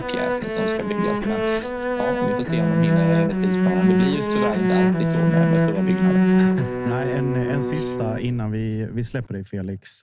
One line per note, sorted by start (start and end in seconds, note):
0.00 0.41 B3
0.42 0.80 A3
0.80 1.21 G#3
1.25 1.62 A3
1.62 2.44 B3
2.47 3.30 E3
3.31 4.12 F#3
4.12 4.54 G#3
4.54 4.92 F#3
4.92 5.75 E3
5.76 6.58 F#3
6.60 8.24 B2